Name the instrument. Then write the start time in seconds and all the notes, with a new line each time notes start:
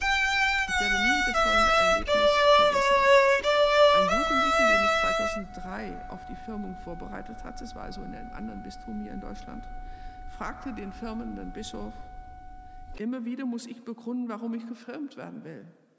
violin
0.00 G5
0.67 F#5
1.34 E5
2.07 D5
2.72 C#5
3.43 D5
4.08 E5
5.43 F#5